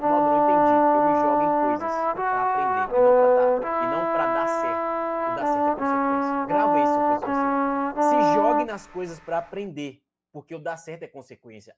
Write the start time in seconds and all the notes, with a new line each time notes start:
0.00 D4
1.79 E4
2.16 F#4
2.89 B3
3.62 E4
5.40 D4
5.78 C#4
6.48 D4
7.26 C#4
7.95 D4